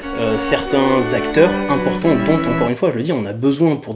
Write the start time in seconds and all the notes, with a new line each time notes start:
0.00 A#3 C#4 C#5 F#5
0.64 B3 D4 F#4
1.01 A3
1.34 G3 B4
1.68 F#3
2.00 G3 C#4 E4 E5
2.36 E3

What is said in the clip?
euh, certains acteurs importants dont, encore une fois, je le dis, on a besoin pour